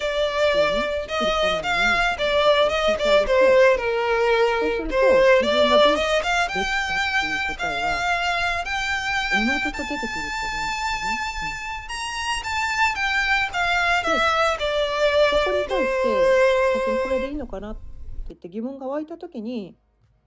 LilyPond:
\new Staff \with { instrumentName = "violin" } { \time 4/4 \tempo 4 = 111 d''2 dis''4 f''4 | d''4 dis''8 d''8 c''4 ais'4~ | ais'4 c''4 d''4 dis''8 f''8 | g''2 f''2 |
g''2 a''2~ | a''2 ais''4 a''4 | g''4 f''4 e''4 d''4~ | d''4 c''2. | }